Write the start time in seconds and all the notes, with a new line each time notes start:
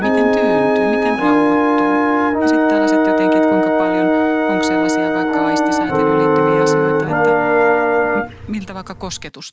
0.00 C4 D#4 G#4 G#5
1.18 D4 F4 A#4
2.33 D#4
2.40 F#5
5.31 D4
5.87 D#3 C4 A4
7.06 A#3 D4 A#4 F5